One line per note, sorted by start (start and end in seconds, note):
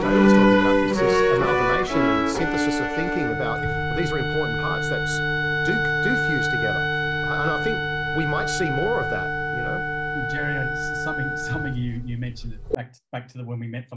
0.00 0.94 G3
0.00 0.94 D4
0.00 0.95 B4
0.94 1.41 F#3
0.94 1.89 F#4
0.94 1.43 A#4
0.94 1.40 C#5
1.40 1.88 B3
1.40 1.87 B4
1.40 1.86 D5
1.86 2.35 C#4
1.86 2.35 E4
1.86 11.71 A4
1.86 2.33 E5
2.35 11.73 D4
2.35 3.29 D4
2.35 11.75 F#5
3.29 11.73 D3